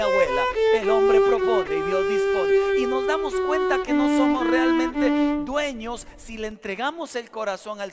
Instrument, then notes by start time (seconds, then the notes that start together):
violin
0.00 C5
0.26 B4
0.54 A4
0.84 G4
1.38 F#4
1.67 G4
3.31 F#4
3.86 D4
4.39 E4
4.93 D4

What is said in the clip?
abuela, el hombre propone y Dios dispone? Y nos damos cuenta que no somos realmente dueños si le entregamos el corazón al